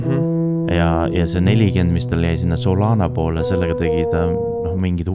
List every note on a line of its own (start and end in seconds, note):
0.01 1.44 E3
1.44 3.36 B2
3.36 3.82 B3
3.82 4.78 A#3